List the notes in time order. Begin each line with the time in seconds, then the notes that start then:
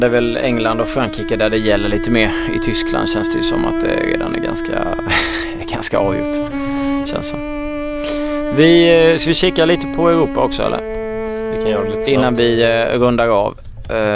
0.00 D#4
1.17 E4
5.92 D4
6.50 C#4
7.06 D4
9.43 C#4
10.60 A3